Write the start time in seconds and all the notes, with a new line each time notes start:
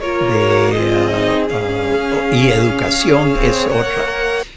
0.00 A#3 F4 A#4 C#5
0.38 F#4
0.71 C4 F4 G#4 D#5
1.10 D#4
1.48 C#4 F5
2.98 G#4 C#5
3.35 C4
3.69 A#3 A#4 F#5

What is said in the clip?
de... y educación es otra.